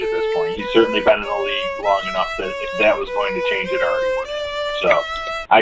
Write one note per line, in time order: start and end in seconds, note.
0.00 0.58 A4
0.58 1.18 B4
1.23 1.82 C#5
1.82 2.41 E5
2.41 3.02 C#5
3.06 3.64 B4
3.64 4.24 C5
4.24 4.85 D5
4.86 5.45 E5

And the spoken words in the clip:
at this point. He's certainly been in the league long enough that if that was going to change, it already would have. So I